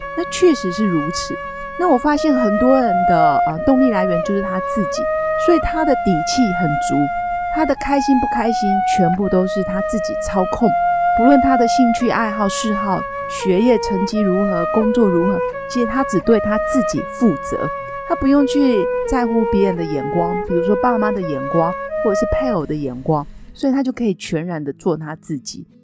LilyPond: \new Staff \with { instrumentName = "flute" } { \time 4/4 \tempo 4 = 85 cis''2. dis''4 | f''4 dis''4 cis''4 dis''4 | f''2. gis''4 | fis''4 dis''2 f''4~ |
f''4 cis''2 ais'4 | dis''4 b'4 cis''4 dis''4 | cis''2 b'4 ais'4 | gis'4 b'4 cis''4 dis''4 | }